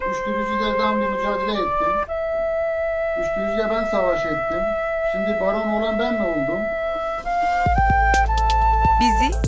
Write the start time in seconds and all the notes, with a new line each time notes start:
0.00 C5
1.54 D5
2.07 E5
7.24 F5
7.74 G5
8.27 A5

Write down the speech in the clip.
uyuşturucuyla devamlı mücadele ettim. Uyuşturucuya ben savaş ettim. Şimdi baron olan ben mi oldum? Bizi